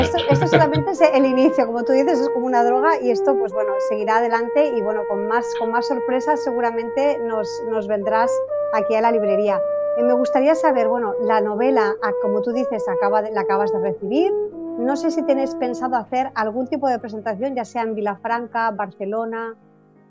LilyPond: \new Staff \with { instrumentName = "horn" } { \time 4/4 \tempo 4 = 120 ais'2 c''4. ais'8~ | ais'4 gis'4 g'4 c''4 | ais'1~ | ais'1 |
c''4 d''4 dis''4 d''4~ | d''4 c''4 b'4 a'4 | b'4 cis''8 b'4 a'4. | gis'4 e'2. | }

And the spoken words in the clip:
Esto, esto solamente es el inicio, como tú dices, es como una droga y esto, pues bueno, seguirá adelante y bueno, con más, con más sorpresas seguramente nos, nos vendrás aquí a la librería. Eh, me gustaría saber, bueno, la novela, ah, como tú dices, acaba de- la acabas de recibir. No sé si tienes pensado hacer algún tipo de presentación, ya sea en Vilafranca, Barcelona.